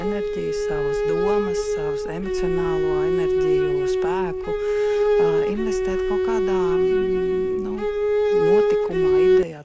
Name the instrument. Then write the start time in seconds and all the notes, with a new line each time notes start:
viola
0.00 G#4
2.23 F#4
4.43 G#4
5.56 F#4
7.78 G#4
8.91 F#4